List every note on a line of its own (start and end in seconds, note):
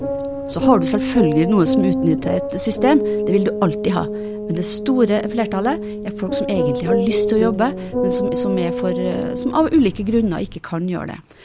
0.00 0.55 C#4
0.60 1.14 C4
1.14 1.65 A#3
1.65 2.19 C4
2.23 2.75 C#4
2.75 6.28 G#3
6.28 6.55 C#4
6.56 6.83 B3
6.86 7.08 A#3
7.08 7.36 G#3
7.38 7.92 F#3
7.92 9.56 B3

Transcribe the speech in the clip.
Så har du selvfølgelig noen som utnytter et system. Det vil du alltid ha. Men det store flertallet er folk som egentlig har lyst til å jobbe, men som, som, for, som av ulike grunner ikke kan gjøre det.